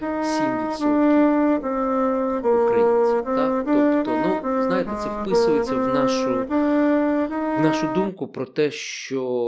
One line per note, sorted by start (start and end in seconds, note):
0.00 0.79 D#4
0.79 1.60 D4
1.61 2.42 C4
2.42 3.23 A#3
3.23 3.64 C4
3.64 4.05 D4
4.05 4.42 D#4
4.42 4.82 C4
4.85 5.26 G#3
5.29 5.65 A#3
5.65 6.46 C4
6.48 7.29 D4
7.29 8.09 D#4